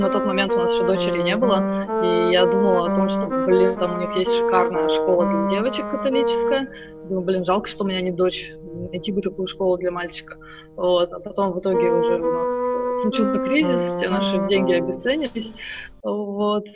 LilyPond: \new Staff \with { instrumentName = "bassoon" } { \time 4/4 \tempo 4 = 128 c'4 ais4 f4 g4 | a4 ais4 g4 c'8 ais8 | gis4 ais4 dis4 g4 | gis4 ais4 dis2~ |
dis1~ | dis1~ | dis4 ais4 b2 | c'4 f4 g4 c4 | }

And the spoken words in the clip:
на тот момент у нас еще дочери не было, и я думала о том, что, блин, там у них есть шикарная школа для девочек католическая. Думаю, блин, жалко, что у меня не дочь, найти бы такую школу для мальчика. Вот, а потом в итоге уже у нас случился кризис, все наши деньги обесценились, вот,